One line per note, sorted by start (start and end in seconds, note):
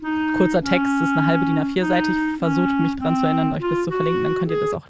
0.00 0.59 D#4
0.60 1.78 C#4
1.78 2.37 D#4
2.38 2.97 C#4
2.97 3.56 C4
3.59 3.87 F4
3.87 4.46 F#4
4.46 4.75 G#4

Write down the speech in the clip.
kurzer Text, das ist eine halbe DIN A4-Seite. Ich versuche mich daran zu erinnern, euch das zu verlinken, dann könnt ihr das auch